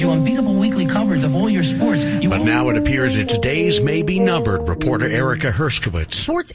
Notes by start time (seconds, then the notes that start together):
0.00 C4
1.79 D4
2.36 D#4
2.67 D4
2.97 C4
3.26 A#3
3.54 G#3
4.16 A#3
4.75 D#3